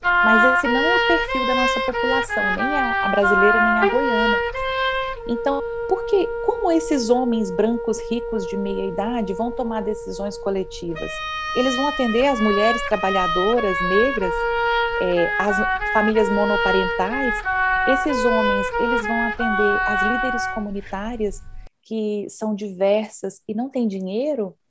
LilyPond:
\new Staff \with { instrumentName = "oboe" } { \time 4/4 \tempo 4 = 93 f'4 ais'4 c''4 ais'8 gis'8 | g'4 f'4 ais'4 c''4 | ais'1~ | ais'1~ |
ais'4 dis''2 cis''4 | dis''4 cis''4 ais'4. gis'8 | fis'8 gis'8 ais'4. gis'8 fis'4 | b'4 ais'8 gis'8 fis'2 | }